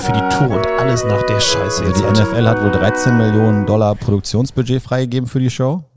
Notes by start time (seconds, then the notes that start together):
0.00 F#3 C#4 A#4 F#5
0.49 A#3 F#4 C#5 E5
0.96 B3 B4 D#5
1.42 E3 G#4 C#5
1.90 F#3 F#4 A#4
2.17 E4
2.38 B2 D#4 F#4 B4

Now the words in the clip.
für die Tour und alles nach der Scheiße Also jetzt die hat? NFL hat wohl 13 Millionen Dollar Produktionsbudget freigegeben für die Show.